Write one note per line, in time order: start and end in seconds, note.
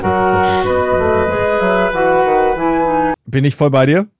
0.00 0.66 F#3
0.00 1.26 F#4
0.00 0.64 A#4
0.00 0.64 F#5
0.64 0.97 B3
0.64 3.14 B4
0.64 1.59 D#5
0.98 1.27 A3
1.27 1.58 G#3
1.27 1.91 G#4
1.59 1.92 F#3
1.59 1.91 E5
1.92 2.23 E3
1.92 2.56 F#4
1.92 2.56 F#5
2.24 2.55 D#3
2.55 3.14 E3
2.55 2.83 E4
2.55 3.14 G#5
2.83 3.14 D#4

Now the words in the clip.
Das ist das, was Sie ein bisschen lassen sollten. Bin ich voll bei dir?